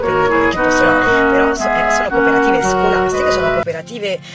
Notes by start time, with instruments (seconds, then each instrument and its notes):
0.00 bassoon A#3, clarinet F#4, oboe A#4, flute C#5
0.28 clarinet E4, oboe G#4
0.51 bassoon B3, clarinet D#4, oboe F#4, flute D#5
1.04 bassoon A#3, clarinet C#4
1.55 bassoon G#3, clarinet B3, oboe G#4, flute E5
2.08 bassoon A#3, clarinet C#4, oboe F#4, flute F#5
2.58 bassoon F#3, clarinet F#4, oboe A#4
3.11 bassoon G#3, oboe B4, flute D#5
3.39 flute E5